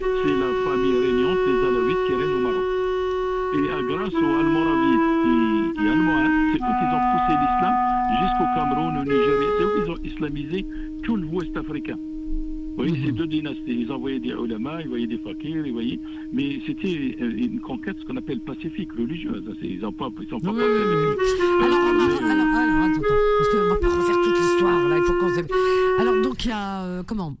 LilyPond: \new Staff \with { instrumentName = "clarinet" } { \time 4/4 \tempo 4 = 73 fis'1~ | fis'4 e'2 dis'4 | b2. gis'4 | dis'1~ |
dis'1~ | dis'1~ | dis'4 gis'8. fis'16 f'4 dis'4 | gis'4 f'2 fis'4 | }